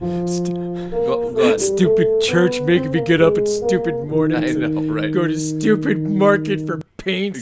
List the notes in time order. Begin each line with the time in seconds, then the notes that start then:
0.00 F3
0.91 A#3
1.34 A3
1.59 G3
1.83 A3
2.28 B3
2.74 C4
2.94 A#3
3.19 G#3
3.61 A#3
4.11 D#3